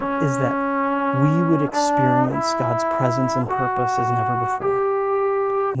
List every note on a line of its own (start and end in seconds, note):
0.00 1.72 C#4
1.72 2.29 D4
2.30 3.46 E4
3.48 4.60 F#4
4.60 5.75 G4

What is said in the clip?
is that we would experience God's presence and purpose as never before and